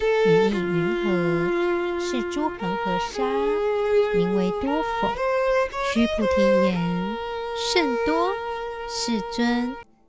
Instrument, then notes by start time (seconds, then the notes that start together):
violin
0.00 A4
0.52 F4
2.58 A#4
3.13 G#4
4.66 A#4
5.17 C5
5.72 C#5
5.95 D#5
6.20 C5
6.75 A#4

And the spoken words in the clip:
于意云何？是诸恒河沙。宁为多否？须菩提言：甚多，世尊。